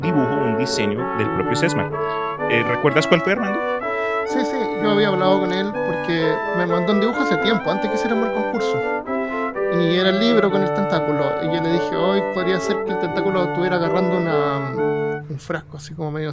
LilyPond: <<
  \new Staff \with { instrumentName = "trumpet" } { \time 4/4 \tempo 4 = 126 fis'2 a'4. b'8 | cis''4 d''4 e''4 d''4 | e''4 fis''2. | gis''4 a''4 e''4 f''4 |
g''2 f''4 e''4 | d''4 e''4 fis''2~ | fis''4 e''2 fis''4~ | fis''4 e''2 fis''4 | }
  \new Staff \with { instrumentName = "horn" } { \time 4/4 cis'2 fis'4. gis'8 | a'4 gis'8 fis'8 e'4 b'4 | a'1 | b'4 c''8 d''8 c''8 b'8 a'4 |
d''8 c''8 b'4 a'4 g'8 a'8 | b'4 cis''4 d''2~ | d''8 cis''8 b'4 a'4. g'8 | a'8 fis'8 b'4 a'2 | }
  \new Staff \with { instrumentName = "trombone" } { \time 4/4 a2 cis'4 d'4 | e'4 d'4 cis'4 fis'4 | e'4 d'2.~ | d'4 e'4 a'8 g'8 f'8 e'8 |
d'4 e'8 d'8 c'8 d'8 e'8 f'8 | g'2 a'2 | d'2 cis'4 d'4~ | d'2 cis'4 a4 | }
  \new Staff \with { instrumentName = "tuba" } { \time 4/4 fis8 gis8 a8 gis8 fis8 e8 d4 | a4 b4 cis'4 b4 | cis'4 d'4 d4 d'4 | b4 a8 gis8 a4 d'8 c'8 |
b8 a8 g4 a8 b8 c'4 | g4 f8 e8 d4 d'8 cis'8 | b8 a8 g4 a8 g8 fis8 e8 | d4 g4 a4 d4 | }
>>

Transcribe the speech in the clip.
dibujo, un diseño del propio Sesmar. Eh, ¿Recuerdas cuál fue, Armando? Sí, sí, yo había hablado con él porque me mandó un dibujo hace tiempo, antes que hiciéramos el concurso. Y era el libro con el tentáculo. Y yo le dije, hoy podría ser que el tentáculo estuviera agarrando una, mm, un frasco, así como medio